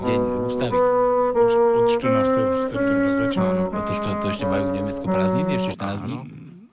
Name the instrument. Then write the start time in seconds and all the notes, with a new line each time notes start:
bassoon
0.00 B2
0.69 B3
1.33 A#3
2.02 C4
2.73 C#4
3.35 F#3
3.71 G#3
4.38 C#3
5.05 F#3